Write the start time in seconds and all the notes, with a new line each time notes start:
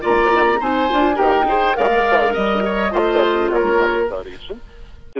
0.00 A#3 F4 D5 A#5
0.59 C4 D#4 C5 G#5
0.90 D4 F4
1.14 D#4 G4 A#4 G5
1.48 G#4 C5
1.73 G#3 A#4 D5 F5
2.33 G3 D#5
2.64 C#5
2.90 A3 F4 C5
3.50 A#3 A#4 C#5